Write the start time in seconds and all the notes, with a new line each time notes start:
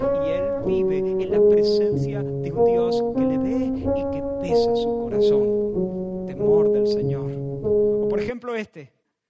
0.00 C#4
0.64 F#3
1.29 G#3
1.91 C#3
2.55 A#3
3.15 C4
3.85 C#4
4.49 A#3
5.10 G#3
5.74 F#3
6.38 G#3
7.01 C#3
7.62 G#3